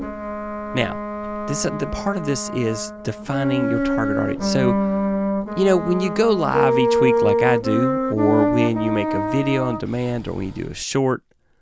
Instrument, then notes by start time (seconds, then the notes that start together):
bassoon
0.00 G#3
3.26 C#4
4.39 G3
5.44 G#3
6.52 A#3
7.62 C4
8.15 D4
8.73 D#4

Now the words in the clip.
now this uh, the part of this is defining your target audience. So, you know, when you go live each week like I do, or when you make a video on demand, or when you do a short,